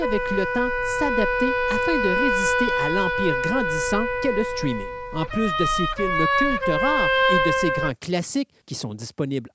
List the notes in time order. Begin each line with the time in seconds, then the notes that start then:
0.00 B4
5.30 D#5
5.96 C#5
6.61 C5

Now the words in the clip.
avec le temps s'adapter afin de résister à l'empire grandissant qu'est le streaming. En plus de ses films cultes rares et de ses grands classiques qui sont disponibles